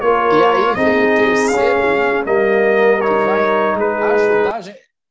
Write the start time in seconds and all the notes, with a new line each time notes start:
0.00 A#3 F4 A#4 C#5
0.74 C4 D#4 G#4 D#5
1.48 C#4 F5
1.55 C#4
2.24 G3 A#3 A#4 D#5
3.01 D#4 C#5
3.74 G#3 G#4 B4